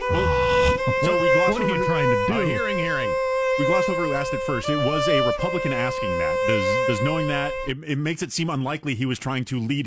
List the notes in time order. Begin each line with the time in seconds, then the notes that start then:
0.00 B4
0.77 C5
1.55 B4
2.32 C5
4.63 D5
5.37 C5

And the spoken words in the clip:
so we gloss what are over. you trying to do? A hearing, hearing. We glossed over who asked it first. It was a Republican asking that. Does does knowing that it, it makes it seem unlikely he was trying to lead